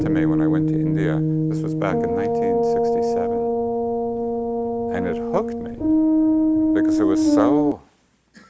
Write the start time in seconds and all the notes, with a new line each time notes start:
0.00 D#3
1.90 A#3
5.80 D#4
7.24 D4